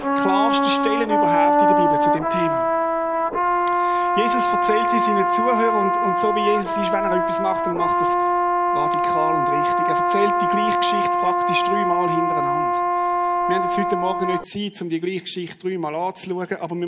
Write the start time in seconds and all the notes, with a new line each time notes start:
0.00 C#4
1.08 D4
2.21 E4
3.33 F4
6.64 E4
7.76 F4